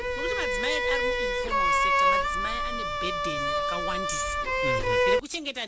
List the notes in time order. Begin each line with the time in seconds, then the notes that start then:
0.00 B4
1.49 C#5
2.22 D5
4.45 C5
4.82 B4